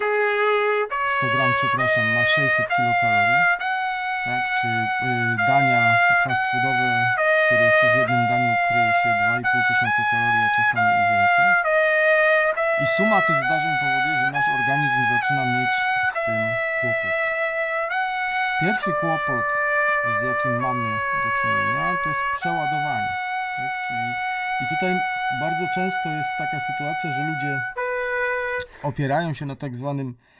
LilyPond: \new Staff \with { instrumentName = "trumpet" } { \time 4/4 \tempo 4 = 67 gis'4 cis''4 dis''4 f''4 | fis''2 f''4 fis''4 | dis''4 f''4. fis''8 gis''4 | f''4 dis''4 e''4 fis''4 |
gis''4 fis''4 e''2 | fis''4 d''2 cis''4~ | cis''4 fis''2.~ | fis''2. b'4 | }